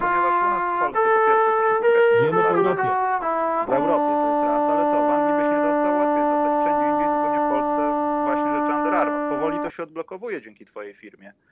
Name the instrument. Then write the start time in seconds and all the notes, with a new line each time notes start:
trombone
0.00 F4
0.94 A4
1.82 A#4
2.31 A4
2.54 G4
2.77 F#4
3.21 E4
3.69 D4